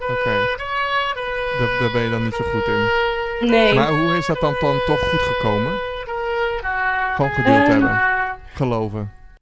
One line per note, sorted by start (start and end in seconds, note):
0.00 0.58 B4
0.58 1.15 C#5
1.15 2.31 B4
2.31 3.46 A#4
3.48 3.75 B4
3.75 4.33 C#5
4.34 6.06 B4
6.06 6.62 A#4
6.62 7.20 F#4
7.21 7.79 G#4
7.80 8.37 F#4